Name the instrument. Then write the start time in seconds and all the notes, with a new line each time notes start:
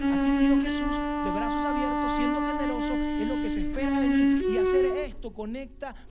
viola
0.00 C#4
0.65 D4
3.79 C#4
4.40 F#4